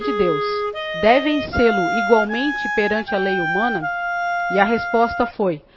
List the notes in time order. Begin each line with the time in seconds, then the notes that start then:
0.00 G#4
0.72 D#5
1.51 F5
2.28 G#5
3.06 G5
3.81 F5